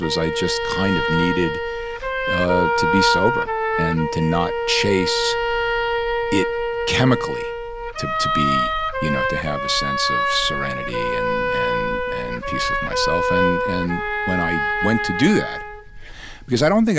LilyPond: \new Staff \with { instrumentName = "oboe" } { \time 4/4 \tempo 4 = 121 ais'1 | c''4 ais'2 a'4 | ais'1~ | ais'1 |
dis''2 c''4 cis''4~ | cis''2 b'2~ | b'4 cis''4 b'2 | gis'1 | }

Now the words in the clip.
was I just kind of needed uh, to be sober and to not chase it chemically to to be you know to have a sense of serenity and and and peace with myself and and when I went to do that because I don't think